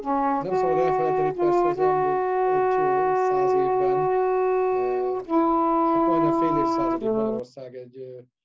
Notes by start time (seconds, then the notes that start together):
0.00 C#4
0.45 F#4
1.33 F4
1.74 F#4
5.25 E4
6.98 A3